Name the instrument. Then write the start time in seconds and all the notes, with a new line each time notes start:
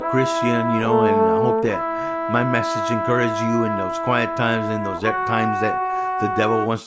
trombone
0.00 E4
0.84 A3
1.69 E4
5.04 F#4